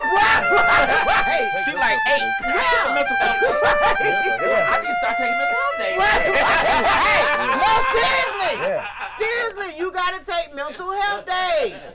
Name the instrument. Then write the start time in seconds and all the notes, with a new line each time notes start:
trumpet
0.00 A5
0.42 F5
0.86 G5
1.74 A5
2.19 G5
2.41 F5
2.63 E5
2.86 F5
3.05 G5
3.50 D5
3.94 G5
4.38 E5
4.83 F5
5.70 E5
7.03 D5
7.47 C5